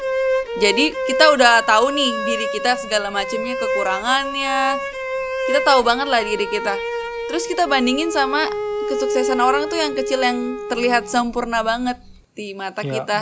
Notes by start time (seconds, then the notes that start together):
0.00 C5
0.46 A#4
0.92 C5
1.36 C#5
3.14 C5
4.04 C#5
4.92 C5
5.83 A#4
7.63 G#4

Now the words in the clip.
Jadi kita udah tahu nih diri kita segala macamnya kekurangannya. Kita tahu banget lah diri kita. Terus kita bandingin sama kesuksesan orang tuh yang kecil yang terlihat sempurna banget di mata Ya, kita.